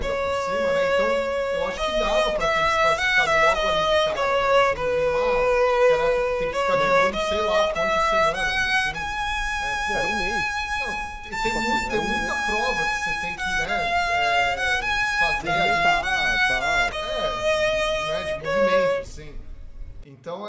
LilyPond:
\new Staff \with { instrumentName = "violin" } { \time 4/4 \tempo 4 = 101 cis''2. dis''4 | e''4 fis''8 e''8 dis''4 cis''4 | b'2. cis''4 | dis''4 e''4 fis''4 gis''4~ |
gis''2. a''4 | gis''2~ gis''8 fis''8 f''4~ | f''8 fis''8 gis''4 f''4 fis''4 | f''8 dis''2~ dis''8 cis''4 | }